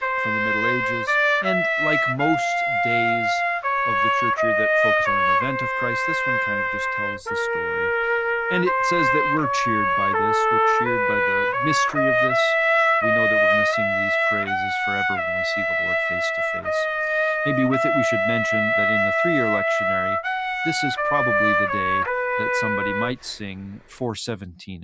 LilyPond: \new Staff \with { instrumentName = "trumpet" } { \time 4/4 \tempo 4 = 83 c''4. d''8 e''4 f''4~ | f''4 cis''4 dis''4 cis''8 c''8~ | c''2 ais'2 | c''4 cis''4 a'4 b'4 |
cis''8 dis''8 e''4 dis''4 e''4 | fis''4 e''2 dis''4~ | dis''8 e''2.~ e''8 | fis''4 d''4 cis''8 b'4. | }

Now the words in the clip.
from the Middle Ages. And like most days of the church year that focus on an event of Christ, this one kind of just tells the story and it says that we're cheered by this. We're cheered by the mystery of this. We know that we're going to sing these praises forever when we see the Lord face to face. Maybe with it, we should mention that in the three year lectionary, this is probably the day that somebody might sing 417